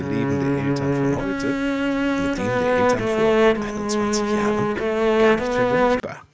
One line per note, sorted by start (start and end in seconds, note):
0.00 1.19 C#3
1.19 2.37 C#4
2.37 2.97 B3
2.99 3.55 A3
3.55 4.75 G#3
4.79 5.38 A3
5.38 5.98 B3